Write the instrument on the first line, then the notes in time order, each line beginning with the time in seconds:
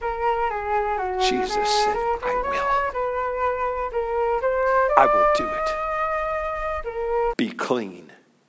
flute
0.01 A#4
0.50 G#4
0.97 F#4
1.48 G#4
1.93 A#4
2.21 B4
2.43 C#5
2.93 B4
3.92 A#4
4.41 C5
4.88 D5
5.37 D#5
6.84 A#4